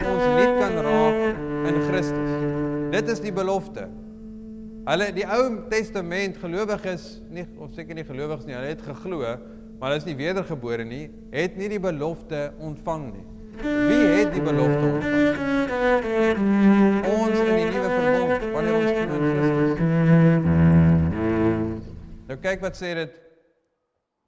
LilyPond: \new Staff \with { instrumentName = "cello" } { \time 4/4 \tempo 4 = 88 b4 a4 d2~ | d4 a2.~ | a1~ | a1~ |
a1 | d'4 d4 d'8 cis'8 b8 a8 | g4 a4 b4 a4 | d4 e4 e,4 a,4 | }